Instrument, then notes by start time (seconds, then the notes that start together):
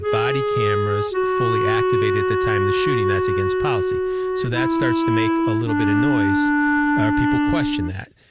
clarinet
0.00 G#4
1.11 F#4
4.51 E4
5.64 D4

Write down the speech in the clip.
body cameras fully activated at the time of the shooting. That's against policy. So that starts to make a little bit of noise. Uh, people question that.